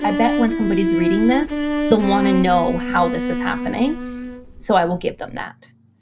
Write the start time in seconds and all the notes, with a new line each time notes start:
0.00 D4
0.48 E4
1.49 D4
2.00 C4
2.47 B3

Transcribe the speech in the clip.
I bet when somebody's reading this, they'll want to know how this is happening. So I will give them that.